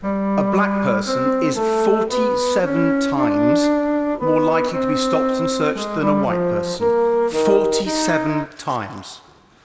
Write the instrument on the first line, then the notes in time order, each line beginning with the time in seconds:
bassoon
0.02 G3
1.05 C4
1.54 A3
2.09 B3
2.63 C#4
3.15 D4
4.19 B3
4.71 C4
5.74 G#3
6.00 G3
6.26 F3
6.79 A#3
7.31 D#3
7.85 D#4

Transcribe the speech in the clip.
a black person is 47 times more likely to be stopped and searched than a white person. 47 times.